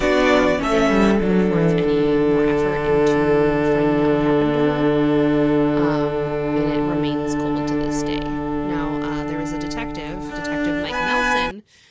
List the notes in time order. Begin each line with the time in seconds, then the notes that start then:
0.00 B3 D4 F#4 D5
0.57 A3 C#4 A4 E5
0.89 G3
1.19 F#3 D4 F#5
1.51 E3
1.84 D3
10.29 D4
10.88 B3 B4 G#5